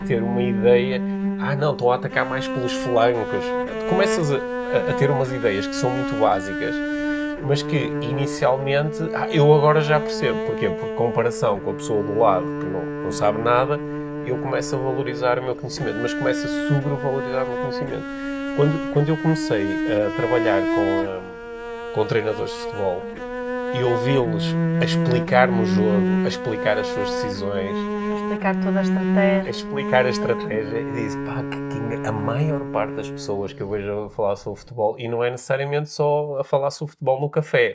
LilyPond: \new Staff \with { instrumentName = "cello" } { \time 4/4 \tempo 4 = 57 g2 c'4 b8 a8 | b4 cis'4 d'4 d4 | a2. d4~ | d2. d'4 |
b4 cis'4 dis'4 e'4 | ais2 b4 e4 | fis4 b4 gis4 fis4 | gis4 cis2. | }